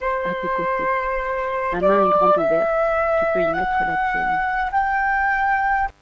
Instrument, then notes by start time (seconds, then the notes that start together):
flute
0.01 C5
1.81 D5
2.37 E5
3.53 F#5
4.71 G5